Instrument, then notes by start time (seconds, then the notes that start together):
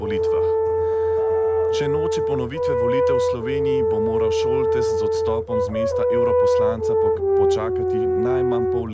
horn
0.00 A4
2.53 B4
3.39 A4
5.47 B4
5.71 C#5
5.91 B4
6.77 A4
7.18 G4
7.58 F#4